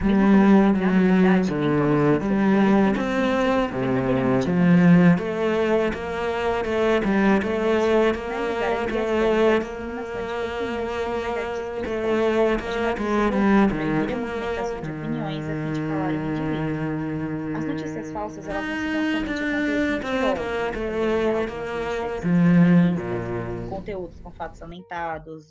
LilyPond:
\new Staff \with { instrumentName = "cello" } { \time 4/4 \tempo 4 = 81 g4 fis4 d4 g4 | c'4 c4 f4 a4 | ais4 a8 g8 a4 ais4 | a4 ais2. |
a4 ais8 gis8 g8 dis8 ais4 | dis1~ | dis4 dis'4 d'4 c'8 ais8 | a4 ais4 f4 ais,4 | }